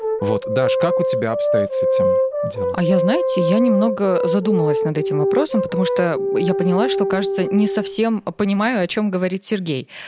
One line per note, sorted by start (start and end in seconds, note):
0.00 0.19 A4
0.19 0.40 B4
0.41 1.25 C5
1.29 1.69 D5
1.69 2.31 C5
2.31 2.52 D5
2.54 2.74 B4
2.74 4.01 C5
4.02 4.40 B4
4.40 4.93 A4
4.95 5.48 G4
5.49 5.69 C5
5.69 6.11 B4
6.11 8.01 G4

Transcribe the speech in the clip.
Вот, Даш, как у тебя обстоит с этим? Дело. А я, знаете, я немного задумалась над этим вопросом, потому что я поняла, что, кажется, не совсем понимаю, о чем говорит Сергей.